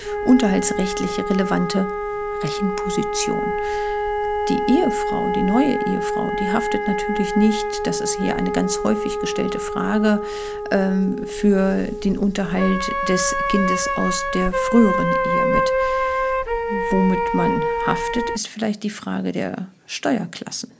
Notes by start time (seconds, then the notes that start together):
0.00 G#4
12.57 C#5
14.51 C5
16.46 A#4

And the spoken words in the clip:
unterhaltsrechtlich relevante Rechenposition die Ehefrau, die neue Ehefrau, die haftet natürlich nicht, das ist hier eine ganz häufig gestellte Frage, ähm, für den Unterhalt des Kindes aus der früheren Ehe mit. Womit man haftet, ist vielleicht die Frage der Steuerklassen.